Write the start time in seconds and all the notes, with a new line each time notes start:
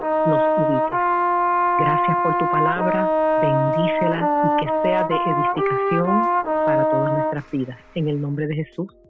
0.00 D#4
0.91 F4
2.78 D#4
4.19 D4
4.64 D#4
5.09 F4
5.57 G4
6.03 F4
6.44 D#4